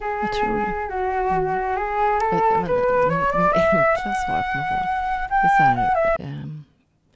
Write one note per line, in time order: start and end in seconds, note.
0.00 0.89 G#4
0.89 1.76 F#4
1.76 2.19 G#4
2.19 2.63 A4
2.67 3.09 B4
3.09 3.31 C#5
3.31 3.53 D5
3.53 3.95 E5
3.95 5.28 F#5
5.30 5.74 G5
5.75 5.94 F#5
5.94 6.16 E5